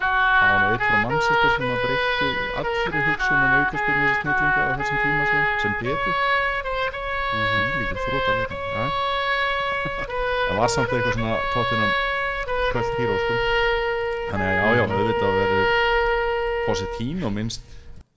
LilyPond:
\new Staff \with { instrumentName = "oboe" } { \time 4/4 \tempo 4 = 113 fis'4. gis'8 ais'4 b'4~ | b'4 ais'8 gis'8 fis'4 gis'4 | fis'4 gis'2 cis''4~ | cis''8 c''8 cis''2 c''4 |
cis''2. b'4 | ais'8 b'8 cis''2~ cis''8 b'8 | ais'2. gis'4 | ais'1 | }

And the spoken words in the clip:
það var nú eitt frá Manchester sem að breytti allri hugsun um aukaspyrnu snillinga á þessum tíma síðan, sem betur mm því líku þrótarleikmaður já. en var samt eitthvað svona tóttinam kvöld híró sko. þannig að já, já, auðvitað verður Positino minnst